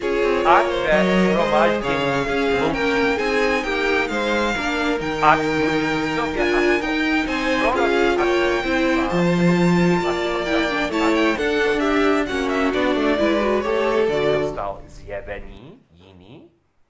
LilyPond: <<
  \new Staff \with { instrumentName = "violin" } { \time 4/4 \tempo 4 = 132 cis''2 dis''2 | f''2 g''4 gis''4 | g''4 f''2 g''4~ | g''2 gis''4 g''4 |
gis''4 f''4 g''2 | a''2. g''4 | a''8 g''8 fis''4 e''4 fis''8 e''8 | d''2 cis''4 d''4 | }
  \new Staff \with { instrumentName = "violin" } { \time 4/4 gis'4 ais'8 c''8 cis''4 c''4 | cis''4 gis'4 ais'4 gis'4 | g'4 c''4 ais'2~ | ais'1 |
c''4 gis'4 cis''4 c''4~ | c''2 d''2 | cis''4 a'4 g'4 fis'4~ | fis'4 b'4 a'2 | }
  \new Staff \with { instrumentName = "viola" } { \time 4/4 f'2 ais'4 gis'4~ | gis'4 cis'2 dis'4~ | dis'2 d'4 dis'4~ | dis'2 f'4 dis'4~ |
dis'4 f'2 e'4 | f'2. e'8 d'8 | e'4 d'2 cis'4 | d'4 e'8 fis'8 g'4 fis'4 | }
  \new Staff \with { instrumentName = "cello" } { \time 4/4 cis'8 c'8 ais4 fis4 gis4 | cis4 cis'8 c'8 ais4 c'4 | ais4 gis4 ais4 dis4~ | dis2 d'4 dis'4 |
c'4 cis'4 ais4 c'4 | f2 ais2 | a4 d'2 ais4 | b8 a8 gis4 a4 d4 | }
>>